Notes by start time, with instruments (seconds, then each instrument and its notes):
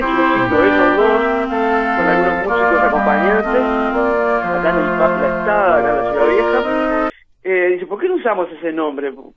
0.00 bassoon C4, clarinet E4, oboe G4, flute C5
0.47 bassoon B3, clarinet D4, flute D5
0.97 bassoon A#3, clarinet C4, flute E5
1.48 bassoon A3, oboe A4, flute F5
1.98 bassoon F3
2.45 clarinet A#3, bassoon A#3, oboe F4, flute D5
2.72 bassoon G#3
2.93 bassoon G3, oboe G4, flute D#5
3.42 bassoon A3, clarinet C4, oboe F4
3.92 bassoon A#3, flute D5
4.15 clarinet A#3
4.42 bassoon F3, flute C5
4.68 clarinet A3
5.65 bassoon A#2, clarinet A#3, flute D5
6.13 bassoon A#3, clarinet F4, oboe A#4
6.62 bassoon C4, clarinet D#4, flute D#5
6.89 oboe A4